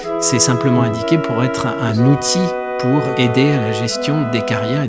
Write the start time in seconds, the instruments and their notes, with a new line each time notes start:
0.00 bassoon E3, saxophone E4, clarinet G#4 E5
0.98 bassoon C#4, clarinet A#4
1.93 bassoon B3, saxophone F#4, clarinet B4 D#5
2.91 bassoon A3
3.88 bassoon G#3, saxophone B3, clarinet E5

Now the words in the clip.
C'est simplement indiqué pour être un outil pour aider à la gestion des carrières et